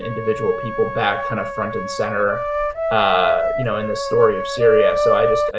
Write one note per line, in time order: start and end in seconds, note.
0.00 2.26 C#5
2.26 2.72 D5
2.74 3.66 E5
3.68 4.58 C#5
4.58 5.50 D5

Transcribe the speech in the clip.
individual people back kind of front and center, uh, you know, in the story of Syria. So I just,